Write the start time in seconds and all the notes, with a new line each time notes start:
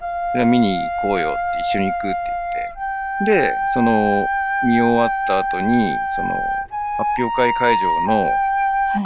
0.00 F5
2.75 G5
6.70 G#5
7.17 A#5
8.06 G5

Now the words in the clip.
それは見に行こうよって一緒に行くって言って。で、その、見終わった後に、その、発表会会場のはい。